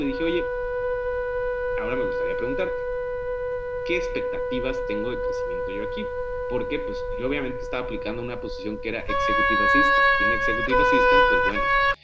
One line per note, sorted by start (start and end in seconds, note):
0.00 9.04 B4
9.08 10.69 C#5
10.69 11.51 B4
11.54 11.94 C#5